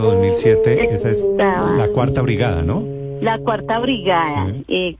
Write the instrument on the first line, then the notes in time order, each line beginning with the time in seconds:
tuba
0.01 A#3
0.41 A3
0.80 A#3
0.99 G#3
1.19 G3
1.58 G#3
2.00 C#3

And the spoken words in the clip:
2007, esa es la cuarta brigada, ¿no? La cuarta brigada, eh,